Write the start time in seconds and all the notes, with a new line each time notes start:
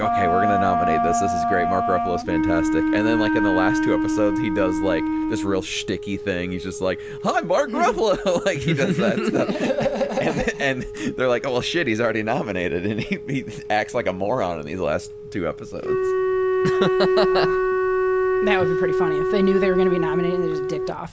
0.00 A#3
2.24 D#4
5.63 G#4
15.83 F#4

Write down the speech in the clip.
okay, we're gonna nominate this. This is great. Mark Ruffalo's fantastic. And then like in the last two episodes, he does like this real shticky thing. He's just like, hi, Mark Ruffalo. like he does that stuff. and, and they're like, oh well, shit, he's already nominated, and he, he acts like a moron in these last two episodes. That would be pretty funny if they knew they were going to be nominated and they just dicked off